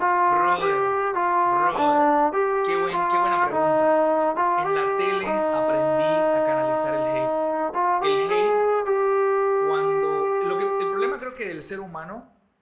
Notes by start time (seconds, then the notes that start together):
0.00 F4
0.60 G4
1.14 F4
1.77 D4
2.32 G4
2.92 F4
3.50 D#4
4.36 F4
4.64 G4
5.25 D#4
7.74 F4
8.01 G4
8.29 G#4
8.85 G4